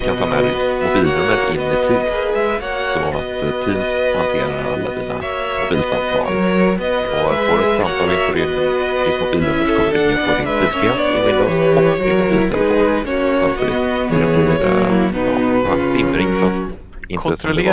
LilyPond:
<<
  \new Staff \with { instrumentName = "violin" } { \time 4/4 \tempo 4 = 115 dis''4. e''8 fis''4 dis''4~ | dis''8 e''8 fis''4 dis''2~ | dis''2 e''4 dis''4 | cis''4 dis''4 e''4 fis''8 e''8 |
dis''2 e''4 fis''4 | e''4 d''4 cis''2 | b'4 cis''4 dis''4 cis''4~ | cis''4 b'2 ais'4 | }
  \new Staff \with { instrumentName = "violin" } { \time 4/4 b'2 cis''4 b'4~ | b'4 cis''4 b'2~ | b'2 cis''4 b'4 | ais'4 b'2 cis''4 |
b'2~ b'8 a'4 d''8 | b'8 cis''4 b'4. ais'4 | gis'4 fis'2 gis'4 | fis'8 e'8 dis'4 f'4 fis'4 | }
  \new Staff \with { instrumentName = "viola" } { \time 4/4 fis'1 | gis'4 fis'2.~ | fis'1~ | fis'2 gis'4 fis'4~ |
fis'2 e'4 d'4~ | d'8 cis'8 d'8 fis'8 g'4 fis'8 e'8 | dis'4 cis'4 b2 | ais4 b4 cis'2 | }
  \new Staff \with { instrumentName = "cello" } { \time 4/4 b,4 b4 ais4 b4 | ais8 gis8 ais4 b2~ | b2 ais4 b4 | fis4 b8 ais8 gis4 ais4 |
b2 cis'4 d'8 b8 | gis8 ais8 b4 e4 fis4 | gis4 ais4 b4 e4 | fis4 b,4 cis4 fis4 | }
>>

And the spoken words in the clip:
kan ta med ditt mobilnummer in i Teams så att eh, Teams hanterar alla dina mobilsamtal. Och får du ett samtal in på din, ditt mobilnummer så kommer det ringa på din Teams-klient i Windows och din mobiltelefon samtidigt. Så det Mm. blir eh, ja, simring fast inte som det var